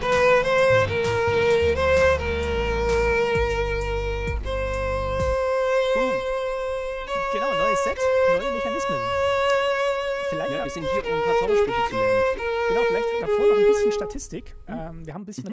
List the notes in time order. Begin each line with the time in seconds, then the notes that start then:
0.01 B4
0.43 C5
0.88 A#4
1.75 C5
2.18 A#4
4.44 C5
7.07 C#5
7.96 C5
8.40 C#5
10.81 C5
11.03 A#4
11.47 G#4
11.68 A#4
11.91 C5
12.37 A#4
13.24 G#4